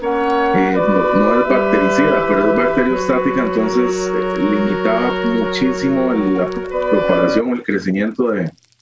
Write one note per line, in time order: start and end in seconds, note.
0.00 0.72 A#3
0.00 0.72 C#4
0.00 0.72 C#5
0.00 0.75 F#5
0.72 1.46 B3
0.72 1.45 F#4
0.72 3.61 B4
0.72 1.44 D5
1.44 2.15 G3
1.44 2.89 G4
1.44 2.89 E5
2.15 2.87 E3
2.87 6.67 F#3
2.87 7.41 F#4
2.87 6.71 C#5
3.61 6.68 A#4
6.70 7.03 B3
6.70 7.41 B4
6.70 7.41 D5
7.03 7.39 C#4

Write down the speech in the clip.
eh, no, es bactericida, pero es bacteriostática, entonces eh, limitaba muchísimo la propagación o el crecimiento de,